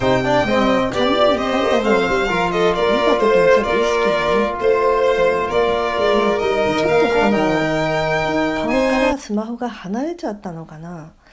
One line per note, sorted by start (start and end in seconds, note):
0.00 0.45 C3
0.00 0.24 D#4
0.00 0.22 C5
0.00 0.92 G5
0.24 0.47 D4
0.24 0.46 D5
0.46 0.91 C4
0.46 0.92 C4
0.46 0.92 D#5
0.91 1.36 B3
0.91 1.81 G4
0.91 1.37 D5
0.91 1.39 D5
1.36 1.59 C4
1.36 2.28 C5
1.36 1.82 D#5
1.62 1.83 A#3
1.81 2.06 A3
1.81 2.27 C4
1.81 2.51 F5
2.09 2.29 G3
2.28 2.75 F3
2.28 6.40 F4
2.28 2.50 A#4
2.51 2.75 A4
2.51 2.74 D#5
2.74 3.19 A#3
2.74 3.18 A#4
2.74 3.20 D5
3.18 3.64 A3
3.18 3.63 C5
3.63 4.57 A#3
3.63 4.55 A#4
3.63 4.55 D5
4.59 5.50 A3
4.59 5.50 C5
4.59 5.47 C5
5.47 5.96 A#3
5.47 8.68 A#4
5.47 6.38 D5
5.97 6.41 G#3
6.38 6.64 G3
6.38 7.09 D#4
6.38 6.84 D#5
6.66 6.87 D#3
6.87 7.33 A#3
6.87 7.31 F5
7.12 7.31 D4
7.31 8.24 D#3
7.31 9.13 D#4
7.31 8.67 G5
8.24 8.70 D#4
8.67 9.13 C4
8.67 9.13 C5
8.67 9.13 G#5